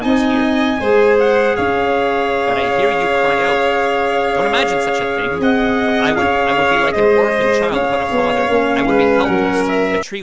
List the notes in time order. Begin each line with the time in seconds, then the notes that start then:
0.00 C4 D#4 D#5 G#5
0.79 G#3 G#4 C5
1.19 F#5
1.55 C#4 C#5 F5
5.39 C4 D#5 F#5
6.15 C#4 C#5 F5
6.92 G#3 C5 D#5
7.71 C#4 C#5 F5
8.11 B3
8.48 A#3 C#4
8.87 G#3 B4
9.24 F#3 A#4 F#5
9.67 E5